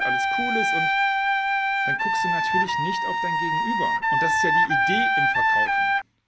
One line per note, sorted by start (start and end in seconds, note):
0.00 1.98 G5
1.98 2.65 A5
2.67 4.00 A#5
4.02 4.68 A5
4.69 5.34 G5
5.34 5.67 A5
5.67 6.00 G5